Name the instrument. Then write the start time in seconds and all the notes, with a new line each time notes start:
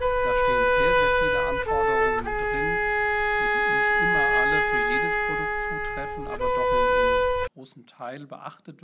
oboe
0.00 B4
1.66 A4
2.24 G#4
6.39 B4